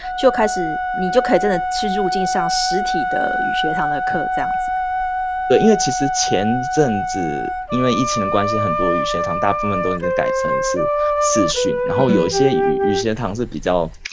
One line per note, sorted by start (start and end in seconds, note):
0.00 7.68 F#5
7.68 9.99 D5
10.01 10.76 C5
10.76 11.52 D5
11.53 12.30 B4
12.30 13.07 G4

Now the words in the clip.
就开始你就可以真的去入境上实体的语学堂的课这样子？对，因为其实前阵子因为疫情的关系，很多语学堂大部分都已经改成是视讯，然后有一些语语学堂是比较